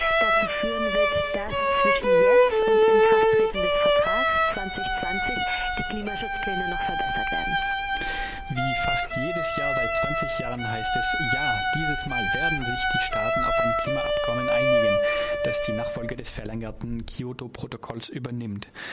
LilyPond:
\new Staff \with { instrumentName = "violin" } { \time 4/4 \tempo 4 = 119 e''4 d''2 cis''4 | b'4 a'2 d''4 | e''4 fis''2. | g''1~ |
g''4 f''4 e''2~ | e''4 fis''2. | g''4 fis''4 e''4. d''8~ | d''1 | }